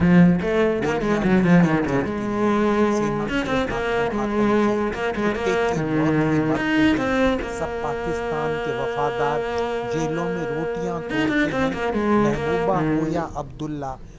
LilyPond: \new Staff \with { instrumentName = "cello" } { \time 4/4 \tempo 4 = 146 f4 a4 ais8 gis8 fis8 f8 | dis8 cis8 gis2. | cis'8 c'8 ais4 gis2 | ais8 gis8 ais4 dis2 |
dis'4 c'4 ais2~ | ais1~ | ais2. dis'8 d'8 | c'8 ais8 gis4 ais4 dis4 | }